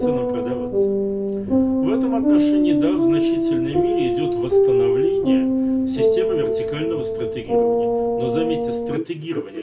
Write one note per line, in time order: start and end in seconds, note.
0.00 0.71 B3
0.71 1.46 G3
1.49 2.22 C4
2.22 2.96 D4
2.96 3.71 E4
3.74 4.49 F4
4.50 5.24 G4
5.24 5.96 C4
5.96 7.46 A3
7.48 8.97 A#3